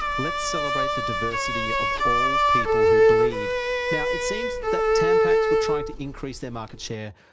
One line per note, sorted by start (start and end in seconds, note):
0.00 1.31 D5
1.31 1.97 C#5
1.99 2.64 D5
2.64 3.30 A4
3.31 4.62 B4
4.62 5.94 A4